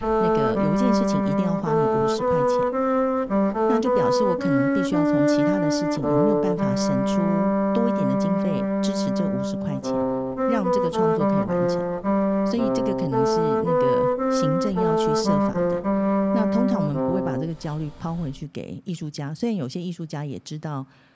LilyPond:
\new Staff \with { instrumentName = "bassoon" } { \time 4/4 \tempo 4 = 110 a4 g2 a4 | b4 c'4 g8 a8 b4 | cis'4 d'2 d4 | g1~ |
g2 c4 c'8 b8 | a8 g8 f4 g4 c4 | a4 b4 c'4 a4 | g8 f8 g2 c4 | }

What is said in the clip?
那个有一件事情一定要花你五十块钱。那就表示我可能必须要从其他的事情有没有办法省出多一点的经费支持这五十块钱，让这个创作可以完成。所以这个可能是那个行政要去设法的。那通常我们不会把这个焦虑抛回去给艺术家，虽然有些艺术家也知道，